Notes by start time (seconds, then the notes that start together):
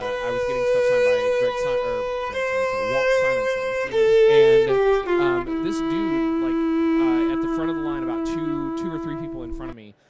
0.00 B4
2.33 C5
3.91 A4
4.68 G4
5.06 F4
5.45 E4